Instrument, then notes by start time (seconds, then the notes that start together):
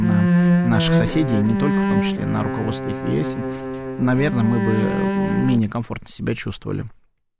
cello
0.00 F3
0.71 E3
1.10 C3
1.44 G3
2.16 C3
4.14 G3